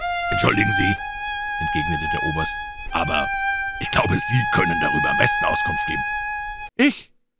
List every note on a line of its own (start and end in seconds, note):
0.00 0.48 F5
0.52 0.97 G5
0.97 2.88 G#5
2.90 3.83 G5
3.83 6.69 G#5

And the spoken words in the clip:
»Entschuldigen Sie«, entgegnete der Oberst, »aber ich glaube, Sie können darüber am besten Auskunft geben.« »Ich?«